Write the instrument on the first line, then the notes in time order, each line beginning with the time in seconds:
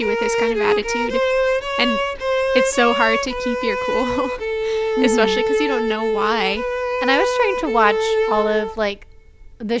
violin
0.00 A#4
0.55 G#4
0.82 A#4
1.09 C5
1.61 C#5
2.20 C5
2.72 C#5
3.29 B4
4.39 A4
6.55 B4
7.66 A4